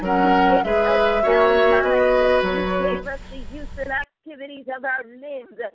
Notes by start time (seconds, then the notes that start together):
0.00 F#3 C#4 A#4 F#5
0.63 G#3 G#4 B4 E5
1.22 A#3 F#4 C#5
1.82 B3 B4 D#5
2.41 F#3 C#5